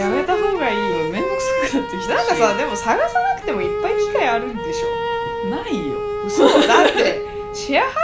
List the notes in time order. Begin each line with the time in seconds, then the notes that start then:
0.00 F#4
0.30 G#4
0.55 A#4
1.14 C5
1.69 A#4
3.41 G#4
4.54 A#4
5.66 G#4